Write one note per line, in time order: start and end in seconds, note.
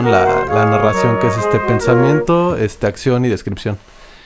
0.00 0.44 A#3
0.00 0.47 F#4
0.00 0.26 A#4
0.00 0.45 F#5
0.26 0.48 C5
0.44 0.89 G#3
0.44 0.91 G#4
0.44 1.37 C#5
0.44 0.91 F5
0.91 1.36 F#3
0.91 1.36 A#4
0.91 1.82 D#5
1.37 1.81 G#3
1.37 1.60 G#4
1.37 1.80 C5
1.60 1.82 F#4
1.80 2.26 A#3
1.80 2.27 F4
1.80 2.25 A#4
1.80 2.27 C#5